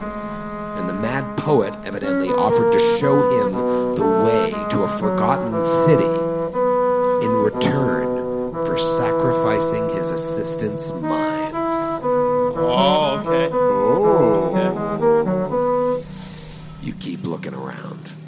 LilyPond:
\new Staff \with { instrumentName = "bassoon" } { \time 4/4 \tempo 4 = 120 gis1 | cis'8 b8 ais4 b4 b,4 | a4 gis4 fis4 e4~ | e4 b2 b,4~ |
b,4 e2.~ | e2 dis'4 e'4 | b4 e8 fis8 gis8 e8 b4 | e4 fis8 gis8 ais8 fis8 b4 | }